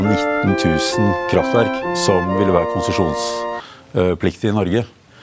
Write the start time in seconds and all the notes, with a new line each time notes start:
0.00 D4 A4 D5 F5
0.45 E4 G4 C5 G5
0.90 F4 A5
1.37 C4 E4 G5
1.81 F3 F4 A5
2.25 A#3 D5 A#5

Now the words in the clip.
19 000 kraftverk som ville være konsesjonspliktige i Norge.